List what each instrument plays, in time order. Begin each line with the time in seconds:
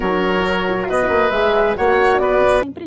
0.00 bassoon F#3, horn F#4, oboe A#4, flute C#5
0.87 bassoon B3, oboe B4, flute D#5
1.08 bassoon A#3
1.30 bassoon G#3, horn G#4, flute E5
1.76 bassoon A#3, horn F#4, oboe C#5, flute F#5
2.18 bassoon B3, oboe B4, flute D5